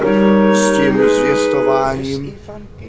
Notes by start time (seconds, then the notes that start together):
0.00 G3 D#4 A#4 C#5
0.93 G#3 G#4 B4